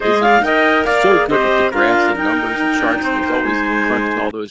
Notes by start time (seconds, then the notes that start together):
0.00 G#3 G#4 C5 D#5
0.21 D5 F5
0.40 D#4 A#4 D#5 G5
0.84 A#3 D5 F5
1.06 G#4
1.28 C4 G4 C5 D#5
1.71 D4 F4 A#4 F5
2.15 D#4 G5
2.78 D4
3.01 C4 C5
3.24 A#3
3.43 G#3 G#5